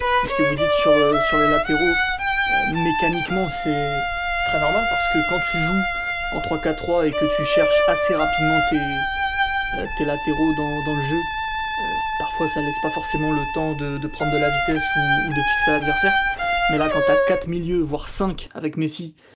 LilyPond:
\new Staff \with { instrumentName = "violin" } { \time 4/4 \tempo 4 = 110 b'8 cis''8 d''4 e''4 fis''4 | g''4 a''8. g''16 f''2~ | f''1~ | f''4 d''2 f''4 |
g''2 a''2~ | a''1~ | a''2 f''4 g''4 | gis''4 g''4 f''8. dis''16 cis''4 | }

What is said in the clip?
ce que vous dites sur, sur les latéraux, mécaniquement, c'est très normal parce que quand tu joues en 3-4-3 et que tu cherches assez rapidement tes, euh, tes latéraux dans, dans, le jeu, euh, parfois ça laisse pas forcément le temps de, de prendre de la vitesse ou, de fixer l'adversaire. Mais là, quand tu as 4 milieux, voire 5 avec Messi